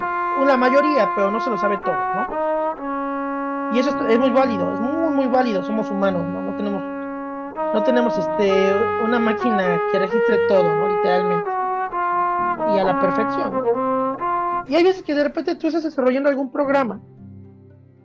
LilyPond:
\new Staff \with { instrumentName = "trombone" } { \time 4/4 \tempo 4 = 131 f'1 | fis'4 dis'4 cis'2~ | cis'1~ | cis'1~ |
cis'8 dis'2 gis'4.~ | gis'8 fis'8 gis'4 ais'4 gis'4~ | gis'4 fis'4 f'4. dis'8 | cis'4. c'16 ais16 c'4 f'4 | }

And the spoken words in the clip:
una mayoría, pero no se lo sabe todo, ¿no? Y eso es, muy válido, es muy, muy válido, somos humanos, ¿no? No tenemos, no tenemos este, una máquina que registre todo, ¿no? Literalmente. Y a la perfección, ¿no? Y hay veces que de repente tú estás desarrollando algún programa